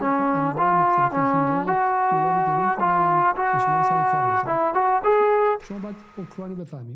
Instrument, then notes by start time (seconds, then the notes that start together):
trombone
0.00 C#4
0.57 F4
1.11 C#4
1.66 F#4
2.79 F4
3.36 F#4
4.46 E4
4.74 F#4
5.04 G#4